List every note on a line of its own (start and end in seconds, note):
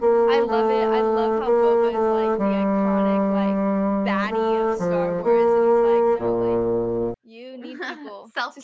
0.00 0.46 A#3
0.46 1.41 A3
1.44 1.91 A#3
1.91 2.37 A3
2.37 4.28 G3
4.29 4.77 A3
4.78 5.23 F3
5.23 6.18 A#3
6.18 7.13 A#2